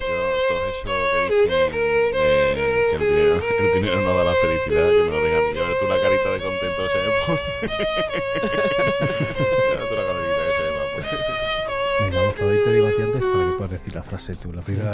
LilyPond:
\new Staff \with { instrumentName = "violin" } { \time 4/4 \tempo 4 = 141 c''2 cis''4 gis'8 c''8 | ais'4 c''4 ais'4 gis'4 | ais'4 c''2 gis'4 | ais'4 c''2 cis''4~ |
cis''2 dis''4 cis''4~ | cis''2 c''4 cis''4~ | cis''2 dis''4. cis''8~ | cis''8 c''8 gis'2 fis'4 | }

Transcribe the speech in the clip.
Yo, todo eso que dicen de que el dinero, el dinero no da la felicidad, que me lo den a mí. Ya verás tú la carita de contento que se me pone. ya verás tú la carita que se me va a poner. Venga, Boza, hoy te digo a ti antes para que puedas decir la frase tú, la primera